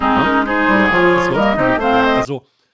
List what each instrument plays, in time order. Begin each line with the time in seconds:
0.00 bassoon G#3, clarinet C4, oboe D#4, flute G#4
0.22 clarinet C#4, flute A#4
0.45 clarinet D#4, oboe G#4, flute C5
0.67 bassoon G3
0.90 bassoon F3, clarinet F4, flute C#5
1.32 bassoon G3, clarinet A#3, oboe A#4, flute D#5
1.54 bassoon C4, clarinet D#4, oboe G4
1.76 bassoon A3, clarinet C4, oboe C5, flute F5
2.04 flute D#5